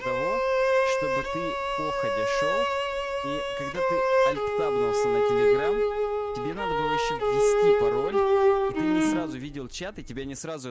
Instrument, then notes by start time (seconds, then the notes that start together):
violin
0.00 C5
1.24 C#5
3.75 C5
4.34 G#4
6.57 A#4
7.19 G#4
8.11 G4
8.73 D#4